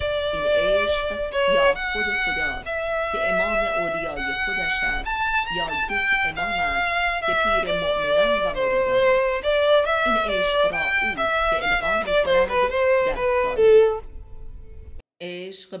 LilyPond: \new Staff \with { instrumentName = "violin" } { \time 4/4 \tempo 4 = 137 d''2. cis''4 | fis''2 e''2~ | e''4. fis''2 a''8~ | a''8 ais''8 a''8 g''4 f''4.~ |
f''8 e''4 d''2 c''8~ | c''4. d''4 e''4 d''8~ | d''8 g''4 e''4 f''8 e''8 d''8 | c''8 b'8 c''4 b'4 a'4 | }